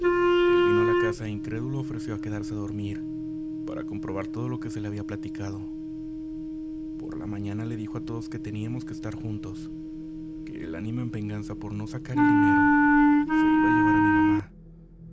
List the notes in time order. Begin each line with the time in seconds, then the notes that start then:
0.00 F4
1.14 D#4
12.14 D4
13.25 D#4